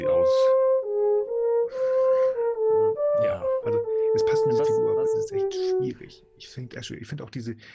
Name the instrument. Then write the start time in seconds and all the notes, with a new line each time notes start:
horn
0.00 C5
0.82 G#4
1.27 A#4
1.71 C5
2.35 A#4
2.54 A4
2.95 D5
3.40 C5
3.63 A#4
3.84 A4
5.30 G4
5.50 F#4